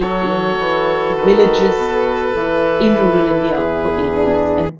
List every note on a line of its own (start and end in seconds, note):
0.00 0.59 F#3
0.00 2.35 F#4
0.00 3.54 A4
0.00 1.16 C#5
0.59 1.17 E3
1.16 1.75 D#3
1.16 4.69 B4
1.75 2.34 B2
2.34 3.52 E3
2.34 4.10 E4
3.53 4.69 E2
3.53 4.69 G#4
4.10 4.69 D4